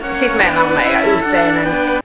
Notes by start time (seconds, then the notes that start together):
0.00 A#3 C#4 C#5 F#5
0.41 B3 D4 B4 G5
0.61 F#5
0.82 C#4 E4 E5
1.02 A4
1.20 D4 F#5
1.62 B3 B4 G5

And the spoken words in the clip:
Sitten meillä on meidän yhteinen,